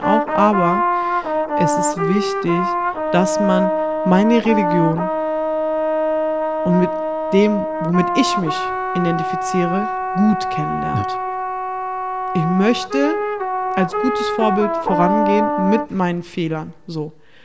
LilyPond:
\new Staff \with { instrumentName = "trombone" } { \time 4/4 \tempo 4 = 121 d'8 dis'8 f'4. dis'8 d'4 | g'4 f'4 dis'2~ | dis'4 d'4 dis'2~ | dis'1 |
f'4 fis'2.~ | fis'1~ | fis'2 gis'4 fis'4 | gis'4 fis'8 e'8 d'2 | }